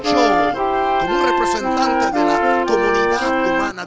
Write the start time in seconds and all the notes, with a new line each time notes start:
0.00 D4 G#4 D5 F5
0.54 E4 G4 C5 G5
1.05 F4 A5
1.58 C4 E4 G5
1.83 A#4
2.11 D4 F4 A4 F5
2.41 C4
2.64 A#3 D5 G5
3.18 C4 E4 C5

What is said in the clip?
yo como un representante de la comunidad humana